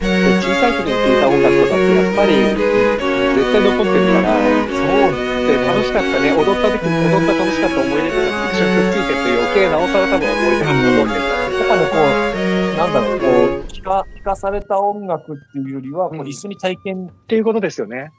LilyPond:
<<
  \new Staff \with { instrumentName = "violin" } { \time 4/4 \tempo 4 = 141 fis''4 f''4 dis''4 cis''4~ | cis''4 dis''4 b'4 cis''4 | dis''4 cis''4 b'4 cis''4 | dis''2 fis''4 dis''4 |
gis''2. fis''4~ | fis''4 f''2 fis''4 | gis''4 fis''4 f''4 fis''4 | f''4 dis''2 cis''4 | }
  \new Staff \with { instrumentName = "violin" } { \time 4/4 cis''2 c''4 gis'4 | ais'2 gis'4 fis'4~ | fis'4. e'8 dis'4 fis'4~ | fis'2.~ fis'8 b'8~ |
b'2 cis''2~ | cis''1 | b'4 ais'8 c''8 cis''2~ | cis''2~ cis''8 c''8 gis'4 | }
  \new Staff \with { instrumentName = "viola" } { \time 4/4 ais'4 gis'4. fis'8 f'4 | fis'4 dis'2 cis'4 | b4 ais4 b4 cis'4 | b2 cis'4 b4 |
e'2. fis'8 gis'8 | a'4 gis'2 cis'4 | dis'8 f'8 fis'4 gis'4 fis'4 | gis'4 ais'4 gis'8. fis'16 f'4 | }
  \new Staff \with { instrumentName = "cello" } { \time 4/4 fis4 cis'4 gis4 cis4 | fis4 g4 gis4 ais4 | b4 fis4 gis4 ais4 | b2 ais4 b4 |
e4 e'8 dis'8 cis'8 b8 a8 gis8 | fis4 cis'4 b4 ais4 | gis4 dis'4 cis'8 b8 ais4 | gis4 fis4 gis4 cis4 | }
>>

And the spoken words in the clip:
で、小さい時に聴いた音楽とかってやっぱりうん、絶対残ってるから、そうですで、ね。楽しかったね、踊った時に、踊った楽しかった思い出とか一緒にくっついてると余計なおさら多分思い出、うんうん覚えてるだろうから。やっぱね、こう、なんだろう、こう、聞か、聞かされた音楽っていうよりは、こうんう一緒に体験っていうことですよね。